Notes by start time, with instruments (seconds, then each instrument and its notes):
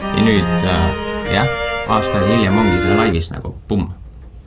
0.00 cello G3, viola G4, violin D#5 A#5
0.34 cello F3, viola G#4
0.62 cello G3, viola A#4
0.94 cello G#3
1.24 cello A#3, violin D5 F5
1.85 cello C4, viola G4, violin C5 D#5
2.47 cello D4, viola F4, violin A#4 F5
2.83 violin G#4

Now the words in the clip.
ja nüüd äh, jah, aasta aega hiljem ongi see laivis nagu pumm.